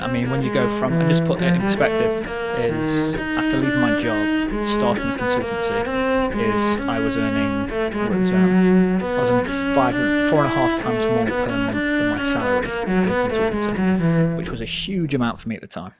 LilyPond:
\new Staff \with { instrumentName = "cello" } { \time 4/4 \tempo 4 = 133 c'8 ais8 gis4 e4 f8 g8 | a4 ais4 dis4 dis'4 | d'4 dis'4 gis4 cis'8 b8 | ais4 c'4 gis4 cis'4~ |
cis'4 a8 gis8 fis2 | b4 cis'4 d'4 e'4 | a4 b8 cis'8 d'4 cis'8 b8 | ais8 fis8 b8 a8 gis8 fis8 e4 | }